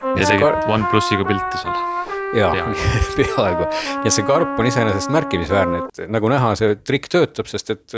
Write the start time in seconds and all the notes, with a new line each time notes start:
0.01 C4
0.20 D4
0.43 D#4
0.80 F4
1.24 F#4
1.65 F4
2.08 G4
3.44 D#4
3.84 C#4
5.47 C4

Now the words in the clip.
ja tegid OnePlusiga pilte seal jaa, peaaegu, nii et see karp on iseenesest märkimisväärne, et nagu näha, see trikk töötab, sest et